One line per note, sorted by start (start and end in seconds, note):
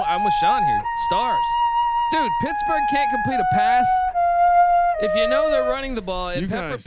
0.00 0.82 G#5
0.82 2.47 A#5
2.47 3.29 G#5
3.29 4.11 F#5
4.12 4.94 F5
4.94 5.76 D#5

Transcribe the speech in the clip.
I'm with Sean here. Stars, dude. Pittsburgh can't complete a pass. If you know they're running the ball, and You Pepper, guys-